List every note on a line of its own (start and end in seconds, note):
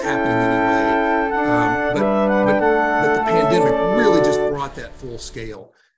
0.00 1.31 C#4
0.00 1.29 E4
0.00 1.96 A4
0.00 1.30 G5
1.30 3.26 D4
1.30 1.95 D4
1.30 1.94 F#5
1.95 2.59 G3
1.95 2.60 B4
1.95 2.28 E5
2.28 2.44 F#5
2.44 2.60 G5
2.59 3.88 A3
2.59 4.53 A4
2.59 3.24 F#5
3.24 3.90 C#4
3.24 3.56 E5
3.57 4.54 D5
3.89 4.54 D3
3.89 4.55 F#4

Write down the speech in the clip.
happening anyway. Um, but but but the pandemic really just brought that full scale.